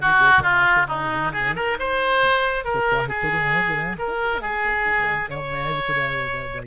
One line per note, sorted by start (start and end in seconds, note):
0.01 0.42 F#4
0.42 0.86 F4
0.88 1.32 D#4
1.32 1.54 G#4
1.55 1.77 A#4
1.79 2.64 C5
2.64 3.08 A#4
3.08 3.96 G#4
3.98 4.41 A#4
4.41 5.29 G#4
5.29 6.62 C#5